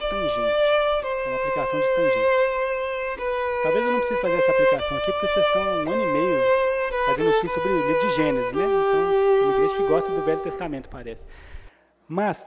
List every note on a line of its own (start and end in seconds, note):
0.00 1.02 D5
1.02 3.17 C5
3.18 4.24 B4
4.24 4.78 C5
4.78 5.85 D5
5.86 6.91 C5
6.91 7.17 B4
7.18 7.45 A4
7.46 8.52 B4
8.52 10.67 G4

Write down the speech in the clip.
tangente. É uma aplicação de tangente. Talvez eu não precise fazer essa aplicação aqui, porque vocês estão há um ano e meio fazendo estudo sobre o livro de Gênesis, né? Então, é uma igreja que gosta do Velho Testamento, parece. Mas